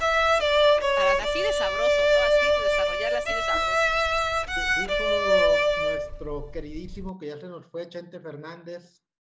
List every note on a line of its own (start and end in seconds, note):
0.00 0.39 E5
0.39 0.80 D5
0.81 1.21 C#5
1.23 3.25 D5
3.25 4.46 E5
4.47 4.87 F#5
4.88 6.09 D5